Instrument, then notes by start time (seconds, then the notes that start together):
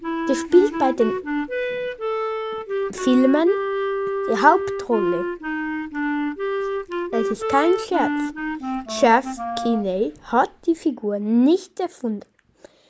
clarinet
0.00 E4
0.48 D4
0.70 E4
0.96 F#4
1.22 D4
1.48 B4
1.98 A4
2.66 G4
2.94 F#4
3.43 G4
4.88 F4
5.39 D#4
5.90 D4
6.35 G4
6.88 F4
7.10 G4
7.38 A4
7.90 D4
8.32 D#4
8.59 C4
8.84 A3
9.07 A#3
9.22 C4
9.35 A#3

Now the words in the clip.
der spielt bei den Filmen die Hauptrolle. Es ist kein Scherz. Jeff Kinney hat die Figur nicht erfunden.